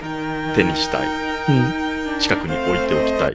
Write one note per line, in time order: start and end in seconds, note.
0.00 0.81 D#3
0.00 2.05 D#4
0.00 2.47 A#4
0.00 2.47 G5
0.81 2.45 D#4
2.05 2.46 D4
2.46 3.28 A3
2.46 3.28 C4
2.46 3.28 C5
2.46 2.88 F5
2.89 3.28 D#5